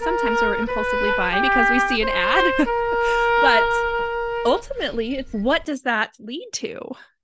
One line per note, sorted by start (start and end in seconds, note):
0.00 0.66 A#4
0.67 1.31 B4
1.31 1.97 G4
2.01 2.65 C5
2.65 4.63 A#4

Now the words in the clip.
Sometimes we're impulsively buying because we see an ad but ultimately it's what does that lead to?